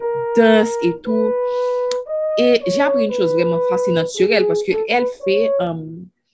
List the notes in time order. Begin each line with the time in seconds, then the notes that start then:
0.00 A#4
1.05 B4
2.06 D#5
2.60 C#5
3.08 B4
4.14 G#4
4.69 A4
4.89 B4
5.20 C#5